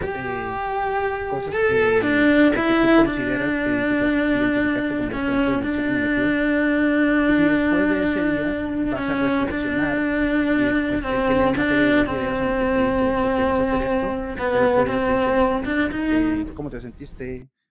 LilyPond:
\new Staff \with { instrumentName = "cello" } { \time 4/4 \tempo 4 = 117 g'2. a'4 | d'4 e'4 d'2~ | d'2 cis'4 d'4~ | d'1~ |
d'4. cis'4 d'4.~ | d'4. c'4 d'4 c'8~ | c'1 | b4 c'4. d'8 dis'4 | }